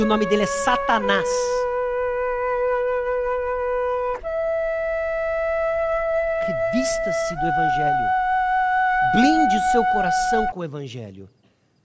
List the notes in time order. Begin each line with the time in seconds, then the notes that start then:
0.00 C#5
1.00 B4
4.22 E5
7.35 F#5